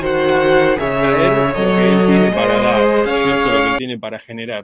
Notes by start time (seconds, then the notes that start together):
0.00 D#3 F#4 C5 F#5
0.76 C#3 G#4 C#5 E5
1.53 F#3 A4 D#5
2.30 G#3 G#4 C5
3.05 C#4 C#5 F5